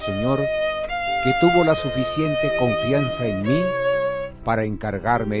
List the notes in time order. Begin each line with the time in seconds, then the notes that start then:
0.00 D#5
0.89 F5
1.70 D#5
3.44 C#5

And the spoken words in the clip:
Señor, que tuvo la suficiente confianza en mí para encargarme